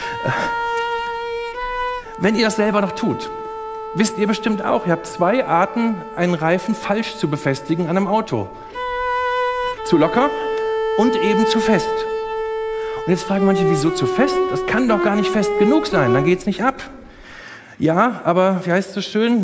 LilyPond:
\new Staff \with { instrumentName = "violin" } { \time 4/4 \tempo 4 = 117 ais'2. b'4 | a'1~ | a'1~ | a'1~ |
a'4 b'2 a'4~ | a'1~ | a'2 g'4 fis'4~ | fis'4 f'8 fis'8 gis'4 fis'4 | }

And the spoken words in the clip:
Äh, wenn ihr das selber noch tut, wisst ihr bestimmt auch, ihr habt zwei Arten, einen Reifen falsch zu befestigen an einem Auto. Zu locker und eben zu fest. Und jetzt fragen manche, wieso zu fest? Das kann doch gar nicht fest genug sein, dann geht es nicht ab. Ja, aber wie heißt es schön?